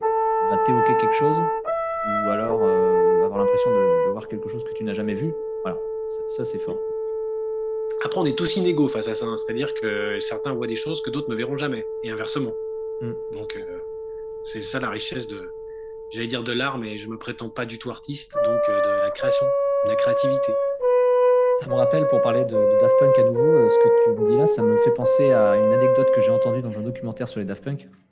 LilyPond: \new Staff \with { instrumentName = "horn" } { \time 4/4 \tempo 4 = 72 a'2 e''4 a'4 | b'4 a'2.~ | a'1~ | a'1~ |
a'1~ | a'2 d''4 cis''4~ | cis''4 b'4 cis''4 c''4 | ais'4 gis'8 ais'8 c''2 | }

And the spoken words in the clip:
va t'évoquer quelque chose, ou alors euh, avoir l'impression de, voir quelque chose que tu n'as jamais vu, voilà, ça, c'est fort. Après, on est tous inégaux face à ça, hein. c'est-à-dire que certains voient des choses que d'autres ne verront jamais, et inversement. Mm. Donc, euh, c'est ça la richesse de, j'allais dire de l'art, mais je ne me prétends pas du tout artiste, donc euh, de la création, de la créativité. Ça me rappelle, pour parler de, Daft Punk à nouveau, euh, ce que tu me dis là, ça me fait penser à une anecdote que j'ai entendue dans un documentaire sur les Daft Punk,